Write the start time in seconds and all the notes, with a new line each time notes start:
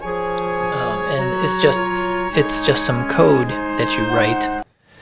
0.00 F3 G#4 C#5 G#5
1.16 F#3 F#4 A#5
1.73 F4
2.30 G#3 D#4 G#5
2.90 C#4
3.45 D#4 C5
4.07 F#5